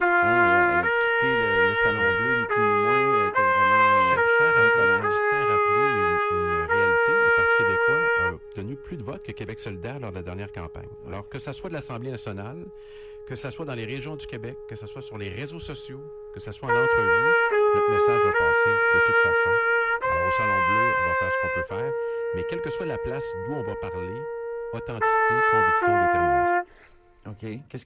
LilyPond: \new Staff \with { instrumentName = "trumpet" } { \time 4/4 \tempo 4 = 72 f'4 ais'2 gis'4 | c''4 ais'4 gis'2 | ais'2 gis'2~ | gis'1~ |
gis'1 | ais'4 gis'4 ais'2 | c''2 ais'2~ | ais'2 a'4 f'4 | }